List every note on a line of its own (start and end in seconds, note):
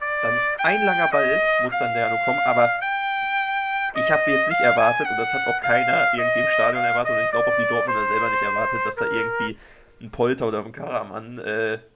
0.00 0.56 D5
0.58 1.11 G5
1.11 1.67 D#5
1.71 2.81 F5
2.81 3.93 G5
3.94 4.50 D#5
4.50 4.77 F5
4.77 5.05 G#5
5.05 5.61 F#5
5.62 6.17 F5
6.17 6.73 D#5
6.74 7.02 F5
7.04 7.32 D#5
7.32 7.87 D5
7.87 8.96 C5
8.96 9.52 A#4